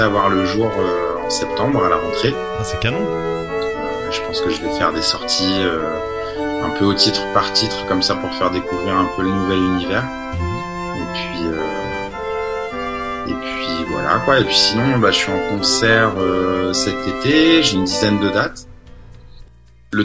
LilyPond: <<
  \new Staff \with { instrumentName = "violin" } { \time 4/4 \tempo 4 = 104 d''4 a'4 b'4 cis''4 | dis''4 e''2. | fis''8 e''8 d''4 e''4 fis''4 | g''2. a''4 |
g''2 a''2 | g''4 f''2 e''4 | a''4 g''4 f''4 e''4 | d''4 e''4 f''8. a'16 d''4 | }
  \new Staff \with { instrumentName = "viola" } { \time 4/4 a'2~ a'8 gis'8 a'4~ | a'4 gis'4 a'2~ | a'4 b'4 a'2 | b'2 c''2 |
d''4 c''2. | b'4 c''4 d''4 c''4~ | c''4 b'4 a'4 g'8 a'8 | b'4 c''2 b'4 | }
  \new Staff \with { instrumentName = "trombone" } { \time 4/4 fis'4 e'4 d'4 e'4 | fis'4 b4 cis'8 d'8 e'8 cis'8 | d'8 e'8 fis'4 e'4 d'4~ | d'2 e'4 f'4~ |
f'4 e'4 f'4 e'4 | d'4 a'4 g'2 | f'8 e'8 d'4 c'8 d'8 e'8 f'8 | g'2 c'4 d'4 | }
  \new Staff \with { instrumentName = "tuba" } { \time 4/4 d'4 cis'4 b4 a8 gis8 | fis4 e4 a8 b8 cis'8 a8 | d'8 cis'8 b4 cis'4 d'4 | g2 c'4 a4 |
ais4 c'4 f2 | g4 a4 b4 c'4 | f4 g4 a8 b8 c'4 | g4 c'4 a4 b4 | }
>>